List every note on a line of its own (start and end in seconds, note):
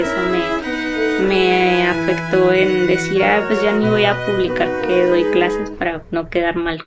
0.00 0.64 C#4
0.00 0.59 E4
0.00 0.29 A#4
0.00 0.62 E5
0.29 0.61 G#4
0.59 0.95 B3
0.59 1.23 D#4
0.59 3.17 B4
0.59 1.26 F#5
0.95 1.27 A3
1.28 1.59 G#3
1.28 2.56 E4
1.28 2.54 G#5
1.59 1.91 F#3
1.91 2.55 E3
2.54 2.84 D#3
2.54 4.45 F#4
2.54 3.15 F#5
2.84 3.16 E3
3.15 3.82 F#3
3.15 3.82 A#4
3.15 3.79 C#5
3.82 4.45 B2
3.82 4.45 B4
3.82 4.46 D#5
4.45 4.77 B3
4.45 5.73 D#4
4.45 5.09 F#4
4.45 5.74 B4
4.80 5.11 A#3
5.09 5.75 G#3
5.09 5.73 G#4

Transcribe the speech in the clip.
eso me, me afectó en decir, ah, pues ya ni voy a publicar que doy clases para no quedar mal